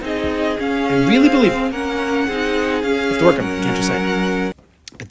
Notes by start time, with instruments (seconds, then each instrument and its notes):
0.00 cello C4, viola D#4, violin G#4 D#5
0.59 viola C#4, cello C#4, violin F5
1.15 viola C4, cello C4
1.71 cello A#3, viola C#4, violin A#4 F#5
2.27 cello C4, viola D#4, violin G#4
2.82 cello C#4, viola C#4, violin F5
3.38 cello F#3, violin A#4 F#5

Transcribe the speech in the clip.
that. I really believe that. You have to work on that. You can't just say it. But